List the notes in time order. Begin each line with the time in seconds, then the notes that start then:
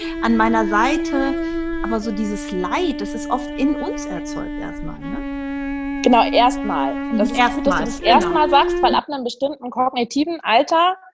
0.00 E4
2.00 D4
5.00 C#4
8.01 F4